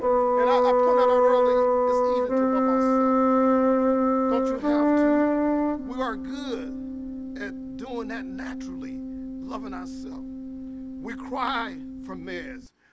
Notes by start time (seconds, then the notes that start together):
0.00 B3
2.27 C4
4.61 D4
5.76 C4